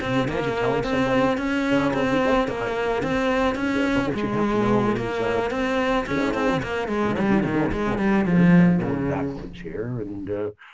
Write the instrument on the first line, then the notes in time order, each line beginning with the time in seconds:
cello
0.00 C4
0.28 A#3
0.83 C4
1.37 C#4
1.93 C4
2.48 A#3
3.02 C4
3.55 C#4
4.14 G#3
4.96 A#3
5.50 C4
6.06 C#4
6.34 C4
6.63 A#3
6.88 G#3
7.18 G3
7.43 D#3
7.71 G#3
7.98 G3
8.25 F3
8.82 C#3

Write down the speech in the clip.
can you imagine telling somebody, "Now we'd like to hire you, and uh, but what you have to know is, uh, you know, we're not really going forward here, kind of going backwards here. And uh,